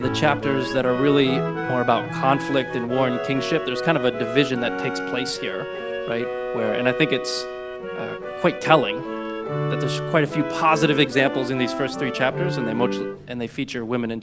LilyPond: <<
  \new Staff \with { instrumentName = "clarinet" } { \time 4/4 \tempo 4 = 146 a'8 b'8 cis''4 dis''4 e''8. fis''16~ | fis''4 gis''2 e''4~ | e''4 dis''4 e''4 fis''4~ | fis''4 cis''2 dis''4~ |
dis''2. cis''4 | d''4 b'4 cis''4 d''4~ | d''4 e''4 c''4 d''4 | e''4 d''4 c''4 b'4 | }
  \new Staff \with { instrumentName = "clarinet" } { \time 4/4 e'4 a'8 cis''8 b'8 a'8 gis'8. a'16 | b'2. cis''4~ | cis''4 b'2 ais'4~ | ais'2 cis''4 b'4~ |
b'2. ais'4 | b'2 a'2~ | a'4 b'4 a'4 g'8 f'8 | e'4 a'4 g'8 fis'8 g'4 | }
  \new Staff \with { instrumentName = "clarinet" } { \time 4/4 cis'8 d'8 e'4 fis'4 b8 e'8~ | e'8 dis'8 e'4. fis'8 gis'4 | fis'2 gis'4 cis'4~ | cis'4 fis'2.~ |
fis'1~ | fis'4 f'8 e'4. fis'4~ | fis'4 e'2 d'4 | c'4. a8 d'2 | }
  \new Staff \with { instrumentName = "double bass" } { \time 4/4 a,4 a8 gis8 fis4 e4 | b,4 e4 e'8 dis'8 cis'8 b8 | ais4 b4 gis4 fis4~ | fis2 ais4 b4~ |
b2. fis4 | b4 gis4 a4 d4~ | d4 gis4 a4 b4 | c'4 fis4 d4 g4 | }
>>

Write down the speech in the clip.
the chapters that are really more about conflict and war and kingship, there's kind of a division that takes place here, right? Where, and I think it's uh, quite telling that there's quite a few positive examples in these first three chapters, and they mostly, and they feature women and